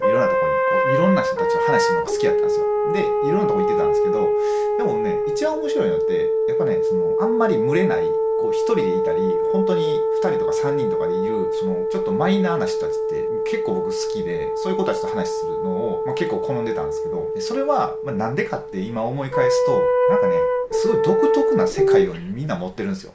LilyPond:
\new Staff \with { instrumentName = "horn" } { \time 4/4 \tempo 4 = 87 c''2 ais'4 gis'4~ | gis'1 | a'1~ | a'1~ |
a'1~ | a'1~ | a'1 | b'2 a'4. g'8 | }